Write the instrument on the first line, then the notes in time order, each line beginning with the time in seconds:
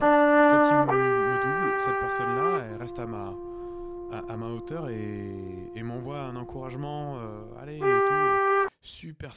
trombone
0.00 D4
0.90 G4
2.62 F4
7.81 G4